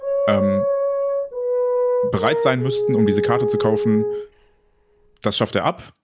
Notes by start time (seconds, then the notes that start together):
0.00 C#5
1.31 B4
2.14 A#4
2.57 G#4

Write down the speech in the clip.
ähm, bereit sein müssten, um diese Karte zu kaufen. Das schafft er ab.